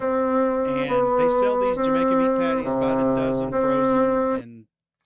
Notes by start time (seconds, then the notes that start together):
0.00 C4
0.87 B3
1.75 C4
2.63 C3
3.51 C4